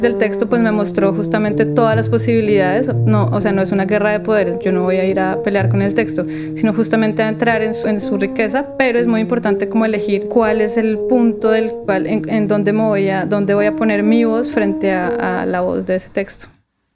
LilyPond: \new Staff \with { instrumentName = "tuba" } { \time 4/4 \tempo 4 = 124 g4 f4 e4 d4 | a,4 d4 ais,4 f4~ | f4 ais8 gis8 g8 dis8 ais8 ais,8 | dis2.~ dis8 ais8~ |
ais8 c'4 cis'4 f4 g8~ | g8 gis4 ais4 gis4 ais8~ | ais8 dis2.~ dis8 | dis'4 d'4 dis'4 ais4 | }